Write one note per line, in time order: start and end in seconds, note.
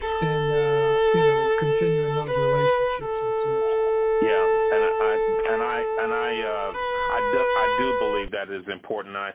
0.01 2.26 A4
2.27 3.00 B4
3.00 6.73 A4
6.73 8.23 B4